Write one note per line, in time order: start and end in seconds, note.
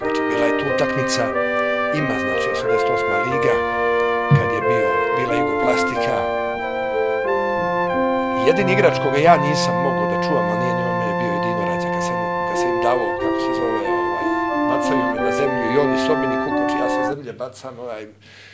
0.00 0.32 D#4
0.00 2.63 G4
0.00 0.66 A#4
0.00 1.34 D#5
0.32 0.65 D4
0.66 1.32 C4
0.66 1.32 C5
1.32 1.98 B3
1.32 1.97 D5
1.32 1.95 D5
1.95 2.31 C4
1.95 3.29 C5
1.95 2.61 D#5
2.31 2.62 A#3
2.62 3.27 A3
2.62 6.58 F4
2.62 3.31 F5
3.29 4.60 A#3
3.29 4.61 A#4
3.29 4.60 D5
4.60 5.26 A3
4.60 5.26 C5
4.60 4.93 C5
4.93 5.26 A#4
5.27 5.60 D4
5.27 5.93 A4
5.27 5.93 F5
5.61 5.93 C4
5.93 6.92 A#3
5.93 6.60 D5
5.93 7.27 G5
6.58 7.23 E4
6.58 14.47 C5
6.92 7.24 A3
7.23 7.57 G3
7.23 8.55 F4
7.23 7.88 A5
7.58 7.91 F3
7.88 8.59 C4
7.88 9.20 G5
8.56 9.23 C3
8.56 9.22 E4
9.23 12.52 F3
9.23 13.17 F4
9.23 13.19 A5
12.52 13.18 F4
13.17 13.85 E4
13.17 13.83 G4
13.17 13.83 A#5
13.83 15.15 F4
13.83 14.18 F4
13.83 15.14 A5
14.21 14.52 E4
14.47 14.82 D4
14.47 15.79 D5
14.82 15.15 C4
15.16 15.80 B3
15.16 16.50 G4
15.16 15.46 G5
15.46 17.11 A5
15.80 16.46 C4
15.80 16.49 E5
16.48 17.12 D4
16.48 17.12 F#4
16.48 16.80 D5
16.80 17.12 C5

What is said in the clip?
Znači, bila je tu utakmica, ima, znači, 88. liga, kad je bio, bila Jugoplastika, jedini igrač koga ja nisam mogao da čuvam, ali nije ni on mene bio jedino rađa, kad sam, kad sam im davo, kako se zove, ovaj, bacaju me na zemlju i oni sobini kukoč, ja sa zemlje bacam, ovaj,